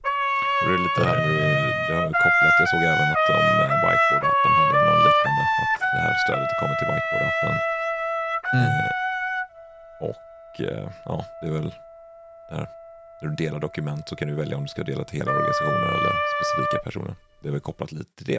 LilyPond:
\new Staff \with { instrumentName = "trumpet" } { \time 4/4 \tempo 4 = 114 cis''2 dis''2 | f''4 fis''4 dis''4 e''4 | cis''4 d''4 a''4 fis''4 | e''1 |
fis''2 e''2~ | e''1~ | e''1~ | e''4 d''2. | }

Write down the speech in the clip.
Och det är lite här du, du har kopplat, jag såg även att de Whiteboard-appen hade någon liknande, att det här stödet kommer till Whiteboard-appen Mm. Eh, och eh, ja, det är väl där. När du delar dokument så kan du välja om du ska dela till hela organisationen eller specifika personer. Det är väl kopplat lite till det.